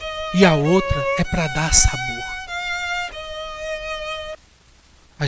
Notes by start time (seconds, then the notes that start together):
0.00 D#5
0.64 C#5
1.24 F#5
2.47 F5
3.12 D#5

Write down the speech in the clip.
E a outra é para dar sabor. A